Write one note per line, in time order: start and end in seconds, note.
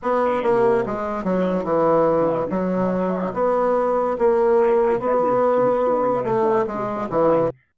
0.02 0.42 B3
0.42 0.84 A#3
0.86 1.24 G#3
1.24 1.64 F#3
1.64 2.47 E3
2.50 3.33 F#3
3.33 4.17 B3
4.18 4.99 A#3
4.99 6.23 B3
6.23 6.65 A3
6.66 7.08 G#3
7.09 7.50 E3